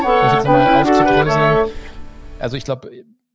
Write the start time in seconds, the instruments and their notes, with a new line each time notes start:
0.00 bassoon B3, clarinet A4, oboe C#5, flute F#5
0.24 bassoon A3
0.44 bassoon B3, clarinet D4, oboe B4, flute G5
0.63 bassoon C#4, clarinet E4
0.82 bassoon D4, clarinet F#4, oboe A4, flute F#5
1.04 clarinet G4, oboe B4
1.25 bassoon A3, clarinet A4, oboe C#5, flute E5